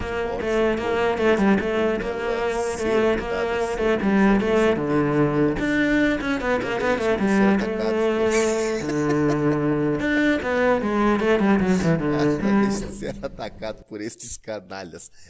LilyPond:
\new Staff \with { instrumentName = "cello" } { \time 4/4 \tempo 4 = 150 ais4 a4 ais4 a8 g8 | a4 ais2 a4 | ais4. a8 g4 a4 | d2 d'4. cis'8 |
b8 ais8 b8 a8 g4 a4~ | a2 d2~ | d4 d'4 b4 gis4 | a8 g8 fis8 e8 d4 g4 | }